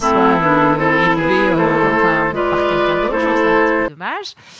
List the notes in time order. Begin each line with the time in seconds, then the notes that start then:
0.00 A3 C4 E4 A4
0.38 B3 D4
0.77 C4 E4 A4
1.16 B3 G#4 B4
1.56 A3 A4 C5
2.31 G#3 F4 B4 D5
3.11 A3 E4 A4 C5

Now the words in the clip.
soient euh, élevés Mhm. enfin, par quelqu'un d'autre. Je trouve ça un petit peu dommage.